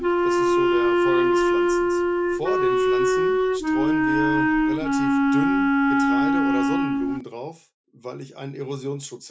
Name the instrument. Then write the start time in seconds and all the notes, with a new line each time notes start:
clarinet
0.00 F4
2.42 F#4
3.59 D#4
4.80 C#4